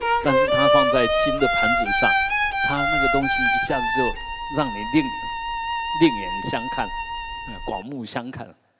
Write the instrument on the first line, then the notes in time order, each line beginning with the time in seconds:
violin
0.00 A#4
0.26 C5
0.47 D5
0.92 D#5
1.40 F5
1.85 G5
2.29 G#5
2.52 G5
2.76 F5
3.22 G5
3.68 A5
4.15 A#5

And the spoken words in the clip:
但是它放在金的盘子上，它那个东西一下子就让你另另眼相看，嗯，广目相看，